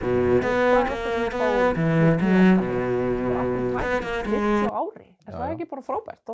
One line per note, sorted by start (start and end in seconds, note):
0.02 0.42 B2
0.42 0.85 B3
0.88 1.31 A#3
1.31 1.75 B3
1.75 2.19 E3
2.20 2.59 F#3
2.59 3.78 B2
3.81 4.02 B3
4.02 4.24 A#3
4.25 4.69 G#3